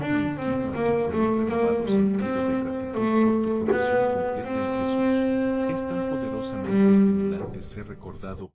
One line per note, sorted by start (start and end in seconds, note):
0.00 0.36 D4
0.36 0.73 C4
0.74 1.11 A#3
1.12 1.48 A3
1.48 1.85 A#3
1.85 2.20 G3
2.20 2.94 C4
2.94 3.68 A3
3.71 4.43 B3
4.43 6.66 C4
6.66 7.40 G3